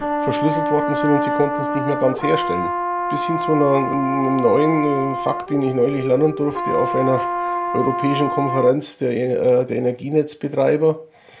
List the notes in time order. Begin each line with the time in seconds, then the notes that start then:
0.00 D4
2.20 F4
5.46 G4
6.55 F4